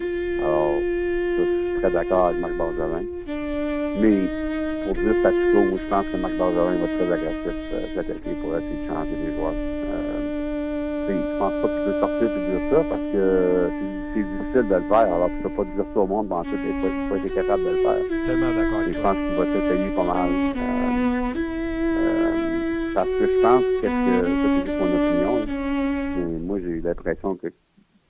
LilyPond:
\new Staff \with { instrumentName = "viola" } { \time 4/4 \tempo 4 = 73 f'1 | d'4 dis'4 f'4 dis'4~ | dis'2 d'2~ | d'1~ |
d'1 | cis'4 fis'4 e'4 d'4~ | d'8 cis'8 b4 e'2 | fis'4 b8 cis'8 d'4 cis'4 | }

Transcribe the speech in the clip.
Alors, ça, je suis très d'accord avec Marc Bargelin. Mais, pour dire statu quo, je pense que Marc Bargelin va être très agressif cet été pour essayer de changer des joueurs je pense pas qu'il peut sortir et dire ça parce que c'est difficile de le faire. Alors, tu peux pas dire ça au monde, mais ensuite, tu pas, pas été capable de le faire. Tellement d'accord avec toi. Je pense qu'il va s'essayer pas mal. Euh, euh, parce que je pense qu'est-ce que ça c'est juste mon opinion, mais moi j'ai eu l'impression que